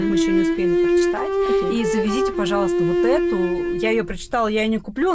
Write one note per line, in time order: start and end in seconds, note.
0.00 0.56 E4
0.56 1.15 F4
1.16 1.75 G4
1.79 2.07 A4
2.07 2.33 G4
2.33 4.09 F4